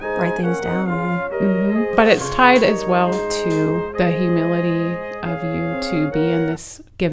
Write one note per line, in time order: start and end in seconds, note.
0.00 0.43 G#3
0.00 0.42 D#4
0.00 0.42 C5
0.00 0.43 G#5
0.42 0.65 A#3
0.42 0.64 C#4
0.42 0.85 A#4
0.42 0.86 F#5
0.64 0.87 C4
0.64 0.86 D#4
0.86 1.30 C#4
0.86 1.30 F4
0.86 1.09 G#4
0.86 1.30 F5
1.09 1.75 C#5
1.30 1.74 G3
1.30 1.74 A#4
1.30 2.18 D#5
1.74 2.18 G#3
1.74 1.96 G#4
1.74 2.17 C5
1.97 2.18 F#4
2.17 2.63 C#3
2.17 2.61 F4
2.17 2.61 G#4
2.17 3.05 C#5
2.61 3.04 G3
2.61 3.93 D#4
2.61 3.03 A#4
3.03 5.23 G#3
3.03 3.91 G#4
3.03 3.93 C5
3.91 6.12 G#4
3.91 5.23 C5
3.91 5.24 D#5
5.24 5.68 C#4
5.24 6.56 C#5
5.24 6.11 F5
5.70 6.11 C4
6.11 6.54 A#3
6.11 6.56 A#4
6.11 6.55 F#5